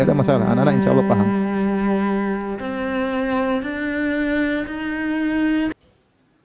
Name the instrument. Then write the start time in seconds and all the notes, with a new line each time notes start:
cello
0.00 G3
2.59 C4
3.62 D4
4.66 D#4